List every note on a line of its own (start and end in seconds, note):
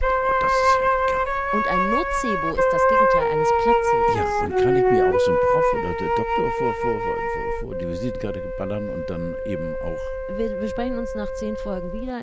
0.01 1.25 C5
1.25 2.53 C#5
2.56 3.19 C5
3.19 4.14 A#4
4.14 4.46 G#4
4.49 5.11 F#4
5.11 5.74 B4
5.74 7.65 A#4
7.65 12.10 C5